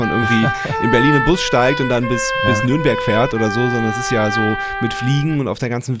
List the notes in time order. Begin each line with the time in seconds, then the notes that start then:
0.00 G4
0.70 A4
1.32 B4
2.01 C5
2.68 B4
3.34 G4